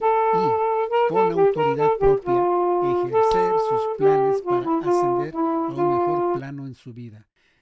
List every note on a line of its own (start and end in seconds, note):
0.00 0.89 A4
0.89 1.11 A#4
1.12 1.32 A4
1.32 1.54 G4
1.55 1.76 A#4
1.76 1.97 A4
1.97 2.19 G4
2.22 3.10 F4
3.10 3.97 A4
3.97 4.41 G4
4.42 4.62 F4
4.62 4.81 E4
4.81 5.26 F4
5.30 5.73 E4
5.73 6.39 F4